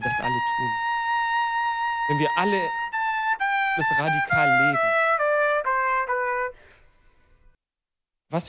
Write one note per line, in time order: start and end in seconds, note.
0.00 0.22 G#5
0.22 2.92 A#5
2.92 3.37 A5
3.39 3.80 G5
3.80 4.03 A5
4.05 4.28 G5
4.29 4.73 F5
4.73 5.18 E5
5.18 5.63 D5
5.64 6.07 C5
6.07 6.52 B4